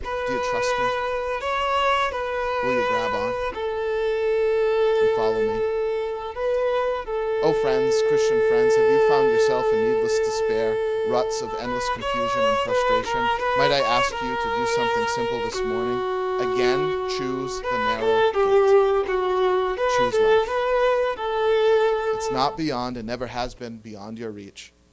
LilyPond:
\new Staff \with { instrumentName = "violin" } { \time 4/4 \tempo 4 = 85 b'2 cis''4 b'4~ | b'4 a'2.~ | a'4 b'4 a'2~ | a'1~ |
a'8 b'8 cis''4 b'8 ais'8 b'8 cis''8 | ais'2 fis'2~ | fis'4 b'8 a'8 g'4 fis'4 | b'8 a'8 b'4 a'2 | }